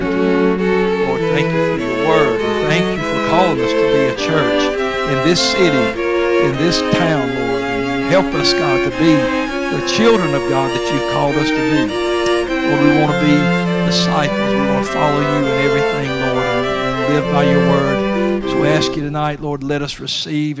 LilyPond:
<<
  \new Staff \with { instrumentName = "violin" } { \time 4/4 \tempo 4 = 101 fis'4 a'4 b'4 cis''4 | dis''4 e''4 c''4 d''4 | e''4 f''4 cis''4 dis''4 | f''2 g''4 gis''4~ |
gis''4 ais''2 g''8 a''8 | ais''4 g''4 f''4 d''4~ | d''4 e''4 f''4 g''8 f''8 | e''4 d''2 c''4 | }
  \new Staff \with { instrumentName = "violin" } { \time 4/4 cis'4 fis'8 a'4 gis'8 a'4~ | a'4 b'4 a'4 g'4~ | g'4 c''4 ais'4 gis'4~ | gis'2 cis''4 c''4 |
cis''2 d''4 ais'8. c''16 | d''4 c''2. | b'4 c''2 d''4~ | d''8 c''4. b'4 g'4 | }
  \new Staff \with { instrumentName = "viola" } { \time 4/4 a4 cis'4 e'2 | fis'4 e'2 d'4 | c'2 f'4 dis'4 | cis'2 f'4 dis'4 |
f'2. dis'4 | f'4 e'4 a'2 | g'2 a'4 g'4~ | g'8 a'16 ais'16 a'4 g'8 f'8 e'4 | }
  \new Staff \with { instrumentName = "cello" } { \time 4/4 fis2 e4 a4 | gis8 fis8 gis4 a4 b4 | c'4 a4 ais4 c'4 | cis'2. c'4 |
cis'8 c'8 ais2 dis'4 | ais4 c'4 f2 | g4 c'8 b8 a4 b4 | c'4 f4 g4 c4 | }
>>